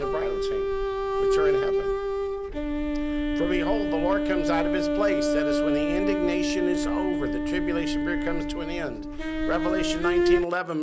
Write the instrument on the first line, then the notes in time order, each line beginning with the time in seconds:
viola
0.00 G4
2.53 D4
9.19 D#4
10.01 F4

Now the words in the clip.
the bridal chambers, which are in heaven. For behold, the Lord comes out of his place. That is when the indignation is over, the tribulation period comes to an end. Revelation 19:11,